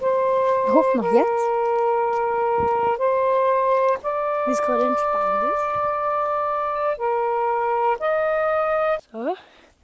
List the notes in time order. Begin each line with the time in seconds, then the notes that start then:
0.00 C5
1.00 A#4
2.98 C5
4.02 D5
6.97 A#4
7.99 D#5